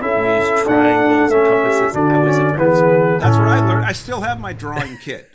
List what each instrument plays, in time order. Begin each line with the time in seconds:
0.00 tuba C#4, trombone E4, horn A4, trumpet E5
0.66 tuba D4, trombone D4, trumpet F#5
1.28 tuba A3, trombone C#4, trumpet E5
1.62 horn G4
1.91 tuba D3, trombone D4, horn F#4, trumpet D5
2.24 trombone C#4
2.56 tuba E3, trombone B3, horn G#4, trumpet B4
3.21 tuba A2, trombone C#4, horn E4, trumpet A4